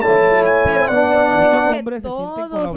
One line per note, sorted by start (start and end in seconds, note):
0.00 0.89 A3
0.00 0.91 E4
0.00 0.87 C#5
0.00 0.43 A5
0.44 0.87 G#5
0.87 1.74 B3
0.87 1.74 D4
0.87 1.74 D5
0.87 1.74 F#5